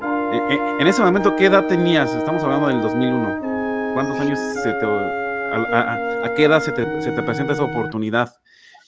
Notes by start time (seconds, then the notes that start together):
0.00 D4 F4 A#4 F5
1.15 D#4 G5
3.40 C4 G#4 G#5
4.54 C#4 F5
5.65 A#3 A#4
6.79 D#3 F#5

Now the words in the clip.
E, e, en ese momento, ¿qué edad tenías? Estamos hablando del 2001. ¿Cuántos años se te... A, qué edad se te, presenta esa oportunidad?